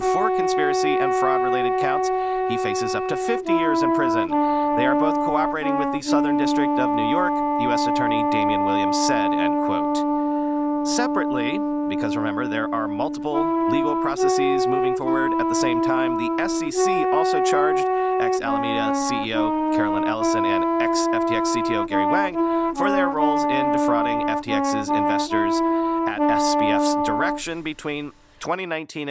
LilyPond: \new Staff \with { instrumentName = "saxophone" } { \time 4/4 \tempo 4 = 70 fis'1 | e'4 d'4. cis'8 d'4~ | d'1~ | d'2.~ d'8 e'8~ |
e'8 fis'4 e'2 fis'8~ | fis'4. cis'4 dis'4 e'8~ | e'4. d'8 e'8 cis'8 d'4~ | d'8 cis'8 d'8 e'4 d'4. | }